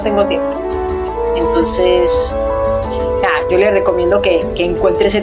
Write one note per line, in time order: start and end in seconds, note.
0.01 0.56 C#4
0.56 1.13 F#4
1.14 1.71 A#4
1.72 2.27 B4
2.27 2.84 C#5
2.86 4.58 B4
4.60 5.13 A4